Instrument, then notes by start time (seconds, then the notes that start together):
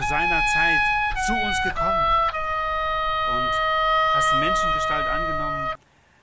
oboe
0.00 G#5
1.14 F#5
1.75 E5
2.32 D#5